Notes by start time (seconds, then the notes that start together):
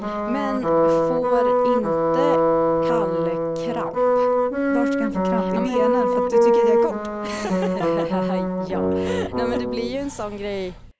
0.00 G#3
0.61 E3
1.21 B3
1.82 E3
3.93 B3
4.50 C#4
5.14 F#3
5.70 B3
6.30 A#3
6.88 G#3
7.49 F#3
7.79 E3
8.08 F#3
8.70 F#2
9.29 B2